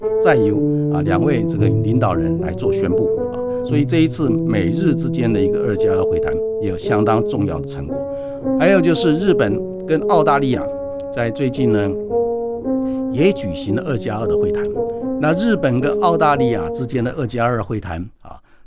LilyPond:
\new Staff \with { instrumentName = "tuba" } { \time 4/4 \tempo 4 = 114 a4 d4 e4 a,4 | e8 fis8 g8 a8 b4 b,4 | e2 gis4 a4~ | a4 gis4 cis4 cis'4 |
c'4 ais8 gis8 fis4 gis4 | cis'2 gis4 ais4 | c'4 cis'4 fis4 gis4 | ais8 c'8 cis'4 gis4 ais4 | }